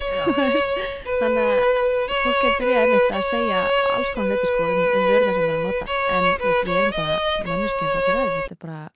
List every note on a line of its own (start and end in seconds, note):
0.00 1.02 C#5
1.05 2.08 B4
2.08 2.59 C#5
2.59 3.12 B4
3.12 4.15 C#5
4.15 5.84 B4
5.86 6.38 C#5
6.39 6.65 B4
6.66 6.91 C#5
6.91 7.43 D#5
7.45 8.48 C#5